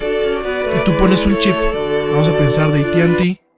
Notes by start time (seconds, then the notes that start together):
0.00 D4 F#4 A4 D5
0.23 C#4
0.44 B3 B4
0.64 A3
0.85 G#3 E4
1.30 A3 A4 C#5
1.72 D3 F#4 D5
2.81 D4 F4
3.05 B4